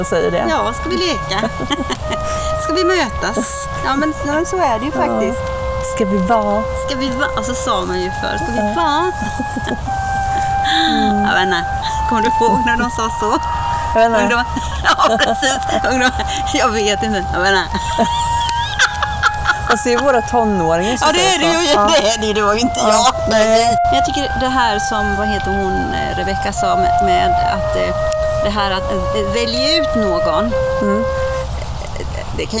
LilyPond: \new Staff \with { instrumentName = "flute" } { \time 4/4 \tempo 4 = 61 cis''2 dis''4 cis''4~ | cis''4 c''2. | gis''2 g''2 | a''4 ais''2 g''4~ |
g''2 ais''4 gis''4~ | gis''2. f''8 e''8 | f''8 g''2~ g''8 f''4 | dis''4 cis''4 dis''4 c''4 | }